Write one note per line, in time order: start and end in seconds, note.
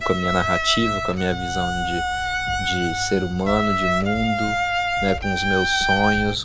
0.00 1.16 E5
1.16 3.45 F#5
3.45 4.03 E5
4.05 5.20 F5
5.21 6.35 G5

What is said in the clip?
com a minha narrativa, com a minha visão de, de ser humano, de mundo, né, com os meus sonhos,